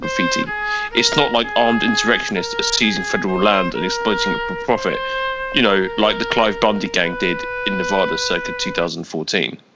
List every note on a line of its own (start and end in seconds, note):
0.02 0.46 C5
0.46 0.91 G#4
0.91 1.38 A#4
1.42 2.34 G#4
2.34 2.81 A#4
2.81 3.26 G#4
3.26 3.73 C5
3.74 4.67 A#4
4.69 5.62 C5
5.63 7.03 A#4
7.03 8.88 B4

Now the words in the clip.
graffiti. It's not like armed insurrectionists are seizing federal land and exploiting it for profit, you know, like the Cliven Bundy gang did in Nevada circa 2014.